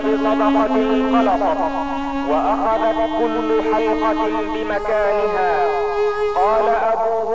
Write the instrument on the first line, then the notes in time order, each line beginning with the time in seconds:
viola
0.00 C#4
0.66 C4
1.30 C#4
2.71 D#4
4.75 G#4